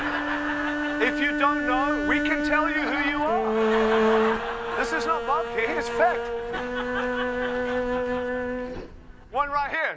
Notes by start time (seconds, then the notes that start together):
0.00 D4
3.27 A3
4.35 A#3
6.56 B3